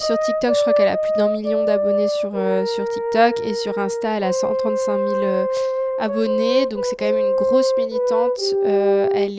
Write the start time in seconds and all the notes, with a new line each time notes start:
0.00 D#5
0.47 D5
0.91 D#5
1.43 D5
2.33 A#4
4.19 C5
6.05 C#5
6.25 C5
6.74 B4
6.99 C5
7.91 B4
8.37 G4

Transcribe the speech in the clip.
sur TikTok. Je crois qu'elle a plus d'un million d'abonnés sur, sur TikTok et sur Insta, elle a 135 000 abonnés, donc c'est quand même une grosse militante. Euh, elle